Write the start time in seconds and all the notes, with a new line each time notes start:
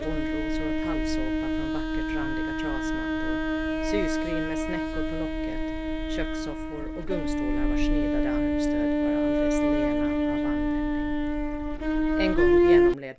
0.00 D#4
7.09 D4
11.80 D#4
12.36 F4